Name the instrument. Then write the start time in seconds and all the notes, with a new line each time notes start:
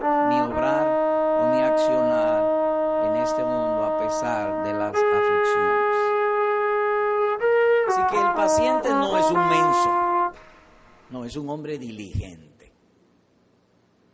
trombone
0.00 D4
0.51 D#4
4.93 G#4
7.39 A#4
7.87 F#4
8.14 F4
8.35 D#4
8.84 C#4
9.11 D#4
9.34 F4